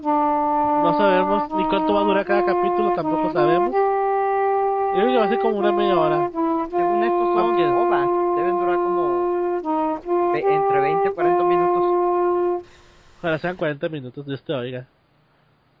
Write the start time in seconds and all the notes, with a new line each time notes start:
0.00 D4
1.47 D#4
2.23 F4
3.00 D#4
3.32 F4
3.69 G4
5.55 F4
6.30 E4
6.68 F4
9.61 D#4
10.03 F4
10.38 G4
11.14 F4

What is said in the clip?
No sabemos ni cuánto va a durar cada capítulo, tampoco sabemos. Yo creo que va a ser como una media hora. Según esto son Aunque- ovas. Deben durar como entre 20 y 40 minutos. Ojalá sean 40 minutos, Dios te oiga.